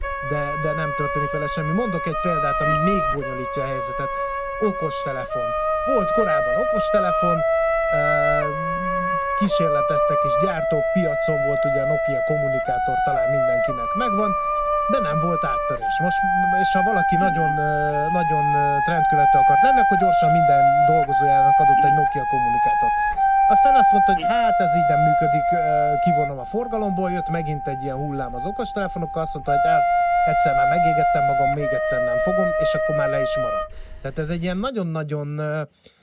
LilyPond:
\new Staff \with { instrumentName = "flute" } { \time 4/4 \tempo 4 = 57 cis''2 dis''4 cis''4~ | cis''4 dis''2 e''4 | cis''4 d''4 e''2 | fis''8 e''8 d''2 g''4~ |
g''4 gis''4 g''4 f''4 | g''4 gis''4 g''4 f''4~ | f''4 g''2. | f''2 dis''2 | }